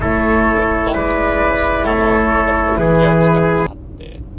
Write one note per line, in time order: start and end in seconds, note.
0.00 0.93 A3
0.00 3.67 E4
0.00 0.92 A4
0.00 0.94 C#5
0.93 1.84 G#3
0.93 1.86 B4
0.93 1.86 D5
1.84 2.76 A3
1.84 2.78 A4
1.84 2.77 C#5
2.77 3.67 E3
2.77 3.67 G#4
2.77 3.67 B4